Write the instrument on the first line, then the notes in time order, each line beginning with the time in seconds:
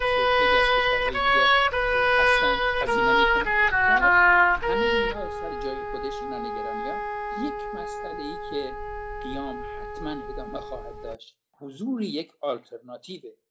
oboe
0.00 B4
1.13 C#5
1.72 B4
2.87 A#4
3.45 G#4
3.71 F#4
4.00 F4
4.62 A#4
5.14 G#4